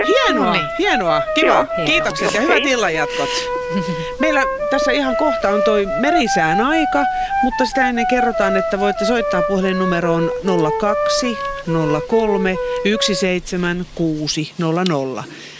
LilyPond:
\new Staff \with { instrumentName = "flute" } { \time 4/4 \tempo 4 = 144 dis''4 e''4 fis''8 e''8 dis''4 | e''8 dis''8 cis''2 b'4~ | b'2 c''4 d''4 | e''4 d''4 e''8 f''8 g''4 |
fis''4. g''8 a''8 g''8 fis''4 | e''4 fis''8 e''8 d''4 cis''4 | b'4 a'4 d''4 cis''4 | b'4 a'4 b'4 cis''4 | }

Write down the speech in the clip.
hienoa, No niin. hienoa, kiva. Joo. Hienoa. Kiitokset ja Joo. hyvät illanjatkot. Meillä tässä ihan kohta on toi merisään aika, mutta sitä ennen kerrotaan, että voitte soittaa puhelinnumeroon 02 03 17600.